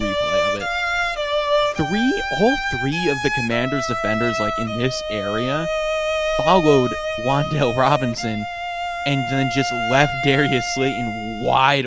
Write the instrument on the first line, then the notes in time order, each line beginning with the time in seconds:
violin
0.00 D5
0.60 F5
1.16 D5
1.75 G5
2.91 G#5
3.50 E5
4.67 D#5
8.16 F5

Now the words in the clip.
replay of it. Three, all three of the commander's defenders, like in this area, followed Wan'Dale Robinson and then just left Darius Slayton wide